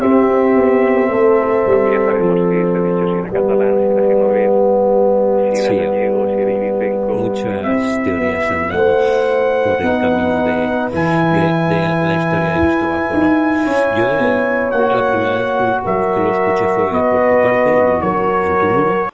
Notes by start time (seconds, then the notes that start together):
0.00 C4 G4 E5
0.55 B3
1.09 A3 A4
1.66 G3
2.18 F3 D5
3.29 G3 B3 G4
7.62 C4 E4 E5
8.17 B3
8.70 A3 C5 F#5
9.81 B3 D#4 B4
10.91 E3 E4 G#5
12.54 E4
13.12 D#4
13.63 C#4 C#5
14.18 B3
14.71 A#3 F#4 F#5
15.84 F#3 A#4 E5
16.90 B3 B4 D#5
18.01 F#3 A#4 C#5